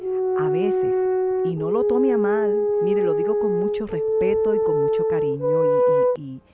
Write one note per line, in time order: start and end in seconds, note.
0.00 1.54 F#4
1.56 3.86 G#4
3.88 5.40 A4
5.40 6.16 B4